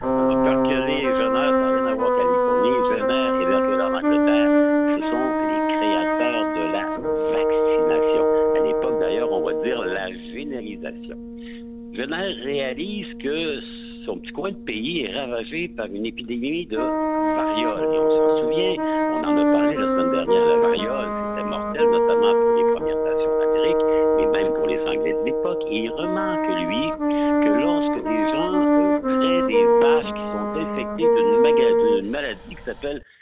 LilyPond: \new Staff \with { instrumentName = "bassoon" } { \time 4/4 \tempo 4 = 60 c4 c'4 b4 c'4 | d'4 dis'2 dis4~ | dis2 ais2~ | ais1~ |
ais8. dis'4 dis4 dis'8 d'8 c'16~ | c'16 ais8 gis4 ais4 dis4~ dis16~ | dis2 dis'4 d'4 | dis'8 d'8 c'8 ais8 gis4 ais4 | }